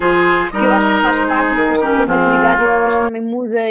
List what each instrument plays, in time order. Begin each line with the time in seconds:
0.00 bassoon F3, clarinet F4, oboe G#4, flute C5
0.50 bassoon G3, clarinet D#4, oboe A#4, flute D#5
1.02 bassoon G#3, flute C5
1.27 oboe G#4
1.54 bassoon D#3, flute A#4
1.80 clarinet C#4, oboe G4
2.06 bassoon F3, clarinet C4, oboe F4, flute G#4
2.58 bassoon A#3, clarinet A#3, flute C#5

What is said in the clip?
que eu acho que faz parte, e depois com a maturidade isso depois também muda